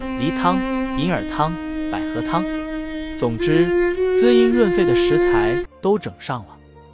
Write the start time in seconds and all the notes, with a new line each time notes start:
0.00 C4
1.14 D#4
3.38 F4
3.95 F#4
4.50 F4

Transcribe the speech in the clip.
梨汤、银耳汤、百合汤，总之滋阴润肺的食材都整上了。